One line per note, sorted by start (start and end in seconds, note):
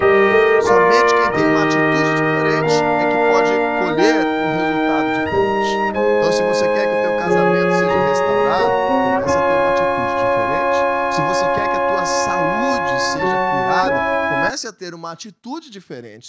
0.00 0.30 G3
0.00 0.64 G4
0.00 5.92 A#4
0.00 0.63 D#5
0.30 0.63 A3
0.65 1.31 A#3
0.65 1.32 F4
0.65 1.31 D5
1.31 2.63 D#3
1.31 2.64 G4
1.31 2.62 D#5
2.62 3.93 A#3
2.62 3.97 D4
2.62 3.94 F5
3.93 5.25 D#4
3.93 7.26 D#4
3.93 5.26 G5
5.26 5.94 G3
5.26 5.91 A#5
5.94 7.24 G#3
5.94 7.26 C5
5.94 7.87 G#5
7.24 7.90 F3
7.24 8.57 G#4
7.24 14.50 C#5
7.87 8.24 F#3
7.87 9.19 A#5
8.24 8.57 G#3
8.57 8.88 A#3
8.57 9.23 F#4
8.88 9.21 C4
9.24 13.20 C#4
9.24 13.20 F4
9.24 13.19 G#5
13.19 13.81 F#3
13.19 13.87 F#4
13.19 13.84 A5
13.81 14.47 C#4
13.81 14.50 E4
13.81 14.50 G#5